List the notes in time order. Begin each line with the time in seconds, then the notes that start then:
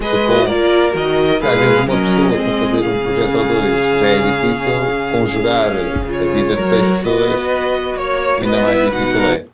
0.00 G#3 G#4 B4 D#5
0.25 F#4
0.46 A#3 F4 A#4 D5
0.91 D#3 F#4 D#5
1.40 G#3 G#4 B4 F5
1.86 F#3 C#4 A#4 D#5
2.31 G#3 C4 G#4
2.81 C#3 C#4 F5
5.62 C#4
6.05 C#3 F4
6.12 C#5
6.54 F#3 F#4 A#4
7.04 B3 B4 D#5
7.94 A#3 C#5
8.43 B3 B4 D#5
8.65 E4 E5
8.90 B2 D#4 F#5
9.13 A#4